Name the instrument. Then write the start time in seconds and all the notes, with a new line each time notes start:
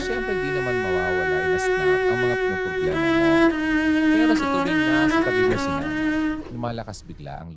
cello
0.00 F#4
2.92 E4
3.50 D#4
4.38 C#4
4.66 D#4
5.10 E4
5.22 F#4
5.54 C#4
5.82 D#4